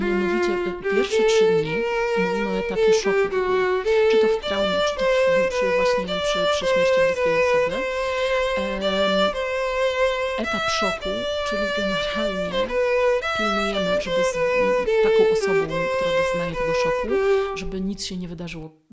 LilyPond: \new Staff \with { instrumentName = "violin" } { \time 4/4 \tempo 4 = 109 f'4. g'8 a'4 ais'4~ | ais'4 a'8 g'8 fis'4 a'4 | d''4 c''4 b'4 d''4 | c''4 b'4 c''2 |
d''4 c''2 e''4 | d''2~ d''8. c''16 b'4 | e''4 d''8 c''8 b'4 a'4 | g'8 c''4. b'4 g'4 | }